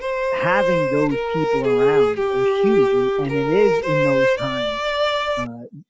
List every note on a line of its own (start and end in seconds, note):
0.00 1.09 C5
1.10 1.64 A#4
1.64 2.16 G#4
2.16 3.25 G4
3.29 3.82 A#4
3.82 4.37 C5
4.37 5.46 D5